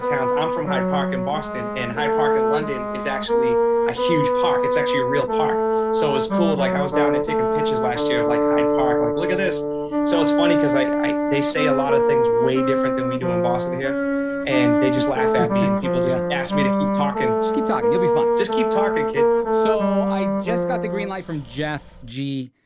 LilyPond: \new Staff \with { instrumentName = "bassoon" } { \time 4/4 \tempo 4 = 91 b4 fis4 gis4 a4 | gis4 ais4 b2 | a4. g8 fis8 d8 a4 | d2. d'4~ |
d'4. c'8 ais4 c'4 | f4 cis'4 d'4 a8 g8 | f4 g4 a4 ais4 | a4 ais8 a8 g4 f4 | }